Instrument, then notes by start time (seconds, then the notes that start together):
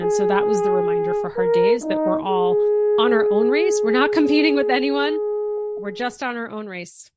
horn
0.00 G#4
1.35 A#4
1.81 D#4
2.25 G#4